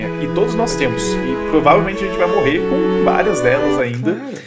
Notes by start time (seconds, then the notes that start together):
0.00 E3 E4 G#4 B4
0.97 F#3
1.28 G#3
1.58 E3
1.90 A3 A4 C#5
2.55 F#3 C#4 F#4 A4
3.20 B3 D4 D5
3.51 D4 G4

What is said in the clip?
É. E todos nós Pode temos. Ver. E provavelmente a gente vai morrer com várias delas ainda, claro.